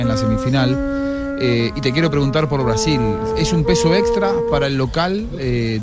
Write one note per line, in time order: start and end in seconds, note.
0.00 0.52 C4
0.53 1.57 C#4
1.57 2.58 G#3
2.58 3.61 A3
3.63 4.66 A#3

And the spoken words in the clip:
en la semifinal. Eh, y te quiero preguntar por Brasil. ¿Es un peso extra para el local eh,